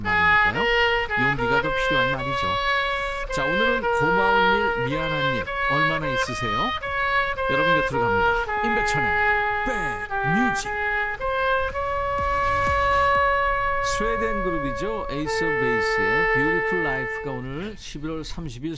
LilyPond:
\new Staff \with { instrumentName = "oboe" } { \time 4/4 \tempo 4 = 110 gis'4 ais'4 gis'8 ais'8 c''4 | cis''2 c''4 ais'4~ | ais'4 c''4 cis''4 c''8 dis''8~ | dis''8 cis''4 c''4 ais'4 gis'8~ |
gis'2~ gis'8 g'4 gis'8~ | gis'8 c''4 cis''2~ cis''8~ | cis''1 | a'1 | }